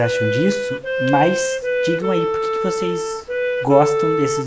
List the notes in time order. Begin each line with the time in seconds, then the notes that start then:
0.01 B4
0.83 C5
1.62 B4
2.01 A4
3.27 B4
3.67 A4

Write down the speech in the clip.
acham disso, mas digam aí por que vocês gostam desses